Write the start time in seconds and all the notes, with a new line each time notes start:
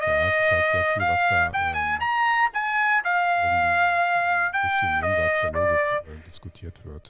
0.00 D#5
0.99 F5
1.52 G5
1.73 G#5
2.00 A#5
2.53 G#5
3.04 F5
4.52 G5
5.02 D#5
5.54 D5